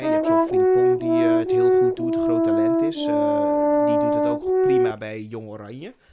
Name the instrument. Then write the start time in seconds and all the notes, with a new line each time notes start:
horn
0.02 D#4
0.23 E4
0.50 F#4
0.99 E4
1.45 F#4
1.97 E4
2.94 D4
4.42 F#4